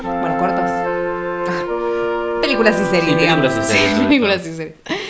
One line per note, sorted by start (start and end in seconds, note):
0.00 1.67 F3
0.00 0.82 C4
0.00 1.66 A4
0.00 0.84 F5
0.82 3.29 F4
0.82 1.66 C5
1.66 2.49 A#3
1.66 2.48 A#4
1.66 3.31 D5
2.49 3.28 B3
2.49 4.11 G4
3.28 3.69 C4
3.28 3.72 E4
3.28 4.11 E5
3.71 4.11 B3
3.71 4.11 D4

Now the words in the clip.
bueno, cortos, películas y series, Sí, digamos. películas y series, Sí, películas y series.